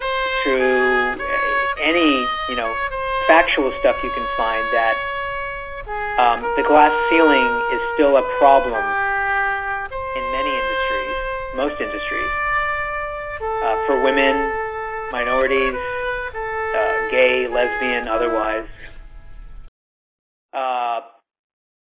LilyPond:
\new Staff \with { instrumentName = "oboe" } { \time 4/4 \tempo 4 = 103 c''4 gis'4 cis''4 dis''4~ | dis''8 cis''8 c''4 cis''2~ | cis''2 gis'4 ais'4~ | ais'2 b'4 g'4~ |
g'4 c''2. | d''2. a'4~ | a'2 d''8 cis''8 b'4 | a'2 gis'4 e'4 | }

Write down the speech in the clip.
through any you know factual stuff you can find, that um, the glass ceiling is still a problem in many industries, most industries, uh, for women, minorities, uh, gay, lesbian, otherwise. Uh,